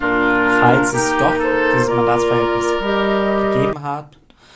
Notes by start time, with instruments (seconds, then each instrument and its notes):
0.00 bassoon A#2, clarinet D4, oboe F4, flute A#4
0.91 bassoon A#3, clarinet D#4, oboe G4
1.38 oboe A4, flute C5
1.87 clarinet F4, oboe A#4, flute D5
2.79 bassoon G3, clarinet G4, flute D#5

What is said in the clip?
falls es doch dieses Mandatsverhältnis gegeben hat,